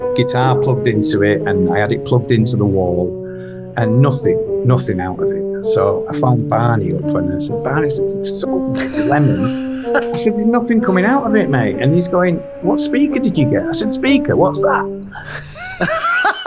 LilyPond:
\new Staff \with { instrumentName = "tuba" } { \time 4/4 \tempo 4 = 128 b4 gis4 dis4 gis4 | cis4 b,4 fis2 | b4 a8 g8 fis4 g4 | a4 d2 d'4 |
ais8 a8 g4 c'4 d'4 | c'4 ais2 b4 | c'4 cis'2 d'4 | c'8 d'8 e'8 c'8 d'8 d8 g4 | }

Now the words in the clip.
guitar plugged into it and I had it plugged into the wall and nothing, nothing out of it. So I found Barney up and I said, Barney, I said, "You sold lemon. I said, There's nothing coming out of it, mate. And he's going, What speaker did you get? I said, Speaker, what's that?